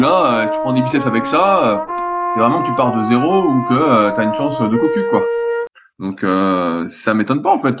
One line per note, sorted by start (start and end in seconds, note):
0.00 0.94 D#4
0.95 1.42 C#4
1.44 1.87 D#4
1.87 2.81 F4
2.83 3.29 F#4
3.29 3.76 F4
3.78 4.72 D#4
4.72 5.66 A#4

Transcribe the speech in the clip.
là, euh, tu prends des biceps avec ça, c'est vraiment que tu pars de zéro ou que tu as une chance de cocu, quoi. Donc euh, ça m'étonne pas en fait.